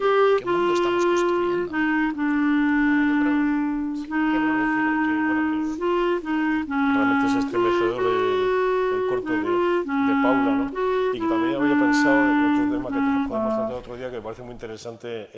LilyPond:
\new Staff \with { instrumentName = "clarinet" } { \time 4/4 \tempo 4 = 140 g'4 f'2. | dis'4 d'2.~ | d'4. dis'2~ dis'8~ | dis'4. f'4 dis'4 cis'8~ |
cis'4. f'4 fis'4.~ | fis'4. dis'8 f'4 cis'4~ | cis'4 fis'4 e'4 d'4~ | d'2 cis'4 a4 | }